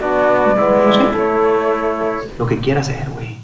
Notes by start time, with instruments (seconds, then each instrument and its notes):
0.00 cello B3, trombone D4, trumpet F#4, flute D5
0.56 cello G#3, trombone B3, trumpet E4
1.09 trombone A3, cello A3
1.16 flute C#5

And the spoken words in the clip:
No sé. Lo que quieras ser, güey.